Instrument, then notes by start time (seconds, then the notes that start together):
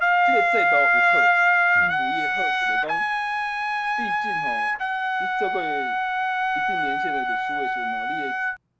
trumpet
0.00 F5
1.89 F#5
2.87 G#5
4.79 F#5